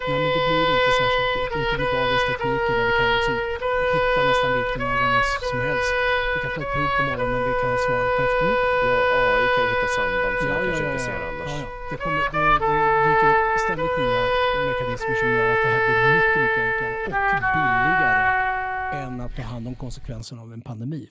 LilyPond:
\new Staff \with { instrumentName = "oboe" } { \time 4/4 \tempo 4 = 100 b'2~ b'8 ais'8 b'4 | ais'2 b'2 | cis''4 b'2 cis''4 | b'1~ |
b'1 | cis''8 d''8 a'2 b'4~ | b'4 a'2.~ | a'8 g'8 fis'2. | }